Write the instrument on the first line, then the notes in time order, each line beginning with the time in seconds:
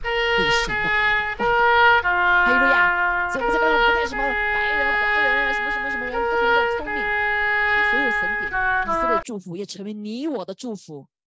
oboe
0.03 A#4
0.68 G#4
1.39 A#4
2.03 F4
3.40 A#4
4.12 G#4
6.12 A#4
6.85 G#4
8.51 F#4
8.86 E4